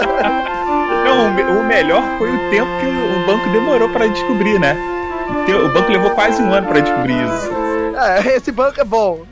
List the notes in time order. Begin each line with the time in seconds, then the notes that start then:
0.00 E4 G4 C5 G5
0.19 C4 E4
0.42 F4 A5
0.65 D4 D5
0.87 A#3 G5
1.33 C4 C5
1.76 E4
2.19 F3 F4 A5
4.83 F4
5.09 E4
5.26 D4 D5
5.51 C4
5.72 A#3 G5
6.17 A3 E4 C5
6.37 B4
6.61 D4 F4 A4 F5
7.05 G#3 D4 B4 E5
7.27 E4
7.40 F4 D5
7.49 A3 E4 A4 C5